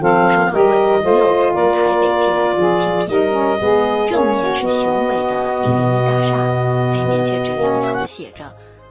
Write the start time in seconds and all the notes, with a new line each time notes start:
0.00 F3 C4 A4 F5
0.51 G3 G4 A#4 D#5
1.00 A3 F4 C5
1.53 A#3 A#4 D5
2.57 F3 G#4
3.07 G3 D#4 A#4 D#5
3.31 C#4
3.58 G#3 B3 G#4
4.10 A#3 C#4 C#5
4.37 F#4
4.60 B3 D#5
5.65 B2
7.05 B3
7.56 A#3 C#4
7.82 E5
7.93 F#5